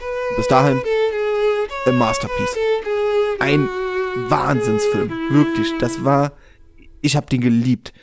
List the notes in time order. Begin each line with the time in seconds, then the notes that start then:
0.00 B4
0.83 A4
1.11 G#4
1.69 C#5
2.26 B4
2.54 A4
2.84 G#4
3.38 F#4
4.53 G#4
5.09 E4